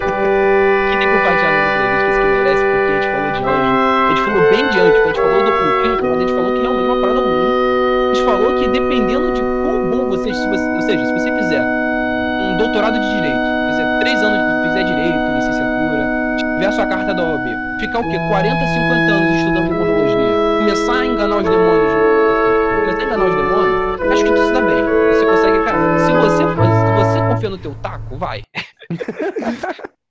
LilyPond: <<
  \new Staff \with { instrumentName = "oboe" } { \time 4/4 \tempo 4 = 70 d''1 | e''4 fis''4 e''4 dis''4~ | dis''1 | fis''1~ |
fis''1~ | fis''4 gis''2 e''4~ | e''4 cis''2 d''4 | b'4 cis''4 b'4 a'4 | }
  \new Staff \with { instrumentName = "trumpet" } { \time 4/4 b'1 | c''4. b'8 cis''4 b'4~ | b'1~ | b'1~ |
b'1~ | b'1~ | b'4 a'2. | b'4. a'4 gis'8 e'4 | }
  \new Staff \with { instrumentName = "horn" } { \time 4/4 g'1~ | g'4 a'4 g'8 fis'4.~ | fis'1 | dis'1~ |
dis'1~ | dis'4 e'2.~ | e'2. fis'4 | e'2 d'4 cis'4 | }
  \new Staff \with { instrumentName = "tuba" } { \time 4/4 g1 | c'4 a4 ais4 b4~ | b1~ | b1~ |
b1~ | b4 e2 gis4~ | gis4 a4. gis8 fis4 | gis4 a4 e4 a,4 | }
>>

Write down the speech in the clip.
Aqui tem que compartilhar no grupo da igreja, que isso que merece, porque a gente falou de anjo. A gente falou bem de anjo, tipo, a gente falou do ocultismo, mas a gente falou que realmente é uma parada ruim. A gente falou que dependendo de quão bom você, se você ou seja, se você fizer um doutorado de direito, fizer três anos, fizer direito, licenciatura, ver a sua carta da OAB, ficar o quê? 40, 50 anos estudando demonologia, começar a enganar os demônios no. Começar a enganar os demônios, acho que tu se dá bem. Você consegue, cara. Se você, se você confia no teu taco, vai.